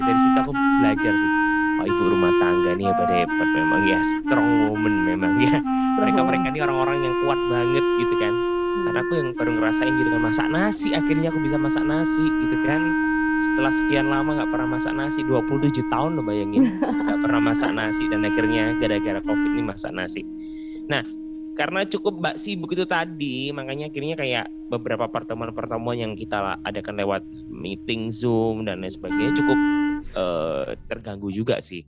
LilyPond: \new Staff \with { instrumentName = "clarinet" } { \time 4/4 \tempo 4 = 64 c'8 cis'8 dis'4 f'4 ais8 dis'8~ | dis'8 d'8 dis'8 d'8 c'4 f'4~ | f'2 dis'4. d'8 | dis'1~ |
dis'2 d'4 dis'4~ | dis'8 d'8 dis'2.~ | dis'1~ | dis'2. d'4 | }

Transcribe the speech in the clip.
Dari situ aku belajar sih. Oh ibu rumah tangga nih hebat hebat memang ya strong woman memang ya. Mereka mereka ini orang-orang yang kuat banget gitu kan. Hmm. Karena aku yang baru ngerasain gitu kan masak nasi akhirnya aku bisa masak nasi gitu kan. Setelah sekian lama nggak pernah masak nasi 27 tahun loh bayangin nggak pernah masak nasi dan akhirnya gara-gara covid ini masak nasi. Nah karena cukup mbak sibuk itu tadi makanya akhirnya kayak beberapa pertemuan-pertemuan yang kita adakan lewat meeting zoom dan lain sebagainya cukup uh, terganggu juga sih.